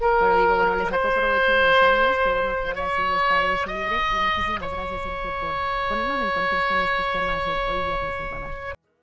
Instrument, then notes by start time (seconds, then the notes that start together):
oboe
0.00 A#4
0.91 C5
2.75 C#5
3.67 D#5
4.61 C#5